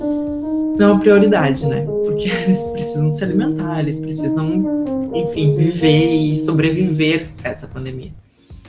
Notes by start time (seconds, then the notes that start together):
0.00 D4
0.42 D#4
1.14 D4
1.36 C4
1.62 A#3
1.86 G#3
2.29 A#3
3.25 D#3
4.18 D#4
4.63 D4
4.85 C4
5.11 A#3
5.35 G#3
5.55 F3
5.80 A#3
6.26 D#3